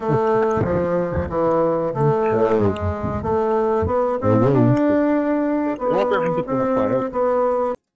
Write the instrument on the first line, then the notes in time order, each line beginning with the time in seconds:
bassoon
0.00 A3
0.63 F3
1.29 E3
1.94 A3
2.58 G#3
3.22 A3
3.86 B3
4.20 C4
4.52 D4
5.78 B3
6.46 C4
7.11 B3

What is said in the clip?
É. Mas é isso. Tem uma pergunta pro Rafael, cara.